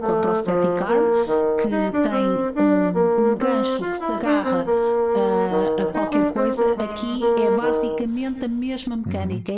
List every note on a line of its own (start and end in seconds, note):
0.00 0.42 A3
0.45 0.86 F3
0.86 1.26 A#3
1.26 1.68 D#3
1.70 1.91 D#4
1.92 2.10 D4
2.10 2.52 C4
2.55 2.93 D4
2.93 3.36 A#3
3.39 3.80 C4
3.80 4.00 F4
4.00 4.21 E4
4.24 4.43 D4
4.43 4.64 C4
4.65 5.49 A#3
5.49 5.91 D#3
5.93 6.11 D#4
6.11 6.32 D4
6.36 6.56 C4
6.56 6.75 A#3
6.75 7.18 G#3
7.20 7.60 A#3
7.60 8.02 D#3